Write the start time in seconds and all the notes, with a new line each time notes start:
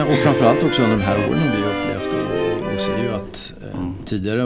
0.00 D#4 F4 A4 C5
0.64 D4 B4 F5
0.98 C4 D#4 C5 G5
1.15 G#5
1.29 B3 D4 D5 G5
1.64 F5
1.95 C4 D#4 G4 D#5
2.29 F4 A4
2.60 G3 G4 B4 D5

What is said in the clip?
och framförallt också under de här åren har vi upplevt och, och ser ju att eh, tidigare